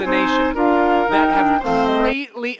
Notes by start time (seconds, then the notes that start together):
0.00 C4 D#4 C5 G#5
0.54 D4 F4 A#4 F5
1.07 D#4 G5
1.33 D4
1.59 A3 C4 C5 F5
1.86 D#5